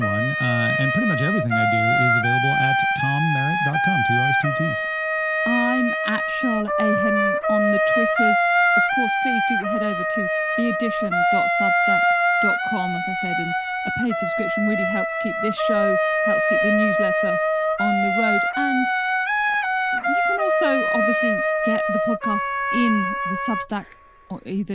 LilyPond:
\new Staff \with { instrumentName = "trumpet" } { \time 4/4 \tempo 4 = 81 dis''2 f''4 g''4 | gis''4 g''4 dis''2~ | dis''4 d''4 dis''4 f''4 | g''4 dis''2 f''4~ |
f''4 fis''2 e''4~ | e''4 dis''2. | f''4 fis''4 gis''8 fis''8 f''8 dis''8~ | dis''2 cis''2 | }